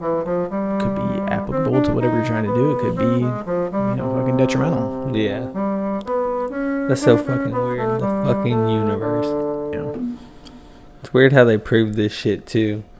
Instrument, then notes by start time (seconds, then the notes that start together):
bassoon
0.00 E3
0.24 F3
0.50 G3
1.50 C4
1.71 D4
1.99 D#4
2.44 B3
2.96 C4
3.19 G#3
3.45 F3
3.71 G3
3.97 C3
5.53 G3
6.04 B3
6.49 C#4
7.01 D4
7.24 C#4
7.52 B3
7.77 A3
7.99 G3
8.49 A3
8.99 D3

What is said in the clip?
could be applicable to whatever you're trying to do. It could be, you know, fucking detrimental. Yeah. That's so fucking weird. The fucking universe. Yeah. It's weird how they prove this shit too.